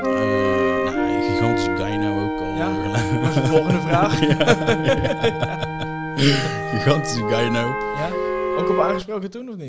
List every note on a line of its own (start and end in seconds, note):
0.00 0.92 C4
0.00 0.94 G4
0.00 0.92 C5
0.00 0.91 D#5
0.91 1.84 D4
0.91 1.83 F4
0.91 6.25 A#4
0.91 1.83 F5
1.83 8.06 D#4
1.83 3.69 D#4
1.83 6.24 G5
3.73 7.17 D#3
6.24 7.17 G4
6.24 7.16 D#5
7.16 9.02 G#3
7.16 8.08 G#4
7.16 8.08 C5
8.08 9.01 F#4
8.08 9.02 G#4
8.08 9.01 C5